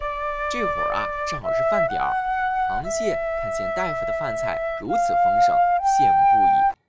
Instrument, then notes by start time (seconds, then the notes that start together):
flute
0.00 D5
1.43 E5
1.87 F#5
2.83 E5
4.87 F5
5.78 G5